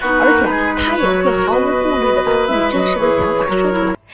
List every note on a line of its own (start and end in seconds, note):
0.00 0.25 B3
0.00 1.01 D#4
0.00 0.47 F#4
0.00 0.97 B4
0.25 0.47 A#3
0.47 0.97 G#3
0.47 0.74 G#4
0.74 1.23 B4
0.97 1.49 F#3
0.97 2.50 F#4
0.97 1.47 C#5
1.25 1.50 A#4
1.49 1.99 B2
1.49 3.48 B4
1.49 2.46 D#5
1.99 2.24 B3
2.24 2.49 A#3
2.46 2.73 G#3
2.46 2.71 E4
2.46 2.71 E5
2.71 2.98 F#3
2.71 2.95 F#4
2.71 2.95 D#5
2.95 3.47 E3
2.95 3.47 G#4
2.95 3.95 C#5
3.47 3.95 F#3
3.47 3.71 F#4
3.47 3.95 A#4
3.71 3.95 E4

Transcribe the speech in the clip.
而且啊，他也会毫无顾虑的把自己真实的想法说出来，